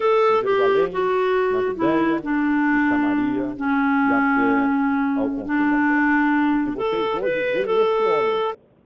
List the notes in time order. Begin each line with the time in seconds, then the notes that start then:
0.00 A4
0.43 G4
0.91 F#4
1.75 E4
2.23 D4
3.56 C#4
5.45 D4
6.76 A4
7.21 B4
7.65 A4